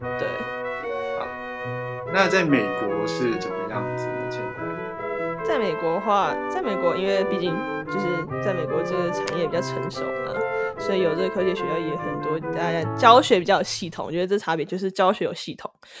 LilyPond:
<<
  \new Staff \with { instrumentName = "trumpet" } { \time 4/4 \tempo 4 = 145 dis''4. e''8 fis''4 dis''4~ | dis''4 e''4 dis''4 cis''4~ | cis''4 b'2. | e''4 c''2 d''4 |
e''4 d''4 g''4 f''4 | dis''4 d''2 c''4 | e''4 f''4 e''8 d''8 c''8 d''8 | c''4 d''8 c''8 b'4 a'4 | }
  \new Staff \with { instrumentName = "horn" } { \time 4/4 b'2 cis''4 b'4~ | b'4. ais'8 b'2 | ais'4 fis'2 gis'8 a'8 | b'4 a'2 g'4~ |
g'2~ g'8 a'8 b'4 | c''2 b'4 g'4 | c''2 b'4 a'4~ | a'4 b'8 a'8 gis'4 e'4 | }
  \new Staff \with { instrumentName = "trombone" } { \time 4/4 fis'1~ | fis'4 e'4 fis'4 gis'4 | fis'8 e'8 dis'2 e'4~ | e'2. d'4 |
c'4 b4 c'4 f'4 | g'4 gis'8 f'8 d'8 g'16 f'16 e'4 | g'4 a'4 e'2 | f'2 b8 c'16 d'16 cis'4 | }
  \new Staff \with { instrumentName = "tuba" } { \time 4/4 b,4 b4 ais4 b4 | b,4 gis4 fis4 e4 | fis4 b,2 e8 fis8 | gis8 e8 a2 b4 |
c'4 g8 f8 dis4 d4 | c4 f4 g4 c4 | c'8 b8 a4 gis4 a8 g8 | f8 e8 d4 e4 a,4 | }
>>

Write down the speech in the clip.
对。好，那在美国是怎么样子呢？现在在美国的话，在美国，因为毕竟。就是在美国这个产业比较成熟啊，所以有这个科技学校也很多，大家教学比较有系统。我觉得这差别就是教学有系统。